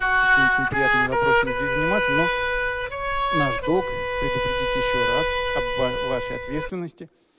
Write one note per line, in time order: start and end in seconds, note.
0.00 0.70 F#4
0.72 1.08 G#4
1.11 1.45 A#4
1.45 2.90 B4
2.90 3.62 C#5
3.62 6.69 B4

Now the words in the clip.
какими-то неприятными вопросами здесь заниматься, но наш долг предупредить еще раз об ва- вашей ответственности